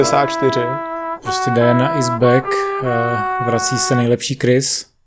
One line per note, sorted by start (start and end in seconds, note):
0.00 1.20 E4
1.25 1.60 F#4
1.60 2.21 E4
2.23 2.43 F#4
2.43 2.84 G4
2.85 4.06 F#4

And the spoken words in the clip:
84. Prostě Diana is back, uh, vrací se nejlepší Chris,